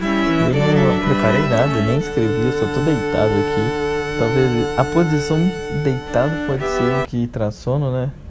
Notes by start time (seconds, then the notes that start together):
0.00 G3 C#4 E4 E5
0.28 E3
0.49 F#3 D4 A4 D5
0.75 E5
1.00 G3 B4
1.49 A3 C#4 A4
1.99 D3 D4 F#5
6.07 D4
6.59 B3 G4 E5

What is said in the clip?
Eu não preparei nada, nem escrevi. Eu só tô deitado aqui. Talvez a posição deitado pode ser o que traz sono, né?